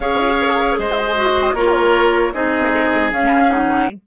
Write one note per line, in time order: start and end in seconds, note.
0.00 0.78 C#4
0.00 1.16 G#4
0.00 0.78 C#5
0.00 0.78 F5
0.78 1.53 G#3
0.78 1.55 C5
0.78 1.55 D#5
1.16 1.55 F#4
1.53 2.31 A#3
1.53 2.33 F4
1.53 2.32 A#4
1.53 2.33 C#5
2.33 3.12 C4
2.33 3.11 D#4
2.33 3.89 G#4
2.33 3.11 D#5
3.12 3.90 C#4
3.12 3.50 C#4
3.12 3.51 F5
3.50 3.89 D#4
3.50 3.90 F#5